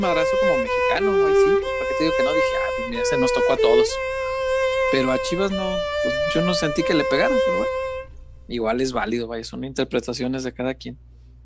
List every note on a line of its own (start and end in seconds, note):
0.00 0.65 C5
0.65 0.97 B4
0.98 1.62 G4
1.62 2.91 C5
2.94 3.57 B4
3.57 3.88 A4
3.88 5.49 C5
5.50 6.78 D5
6.78 8.07 C5